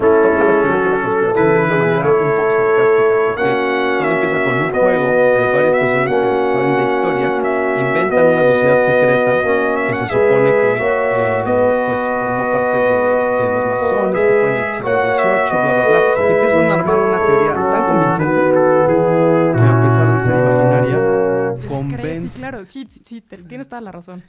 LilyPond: <<
  \new Staff \with { instrumentName = "trumpet" } { \time 4/4 \tempo 4 = 89 a'2 b'4 cis''4~ | cis''4 fis''4 e''4 dis''4~ | dis''8 e''8 fis''2 e''4 | dis''2~ dis''8 e''16 fis''16 e''4~ |
e''4 dis''2.~ | dis''4 e''4 fis''8 e''8 dis''4 | e''4 cis''4 a'4 b'8 a'8 | gis'4 fis'2. | }
  \new Staff \with { instrumentName = "horn" } { \time 4/4 e'4 fis'8 a'4 gis'8 a'4~ | a'4 fis'2.~ | fis'1~ | fis'2. b'4 |
cis''4 b'2.~ | b'2 cis''4 b'4~ | b'4 a'4 cis'4 fis'4 | e'2 d'4 cis'4 | }
  \new Staff \with { instrumentName = "trombone" } { \time 4/4 cis'2 e'2~ | e'4 cis'2 b4~ | b4 cis'2. | b2 cis'4 gis'4 |
fis'1~ | fis'4 gis'4 fis'2 | e'2 fis'4 b4~ | b4 cis'4 b4 ais4 | }
  \new Staff \with { instrumentName = "tuba" } { \time 4/4 a8 gis8 fis4 e4 a4~ | a4 ais2 b4~ | b4 ais2. | b2 ais4 gis4 |
ais4 b2.~ | b8 ais8 gis4 ais4 b8 a8 | gis8 e8 a8 gis8 fis8 e8 dis4 | e4 ais,4 b,4 fis4 | }
>>